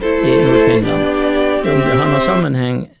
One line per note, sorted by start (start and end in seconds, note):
0.00 0.82 A3
0.00 0.80 E4
0.00 0.81 A4
0.00 0.81 C5
0.80 1.60 B3
0.80 1.61 D4
0.80 2.43 G4
0.80 1.64 D5
1.60 2.41 C4
1.60 2.02 C4
1.60 2.43 E5
2.02 2.43 C5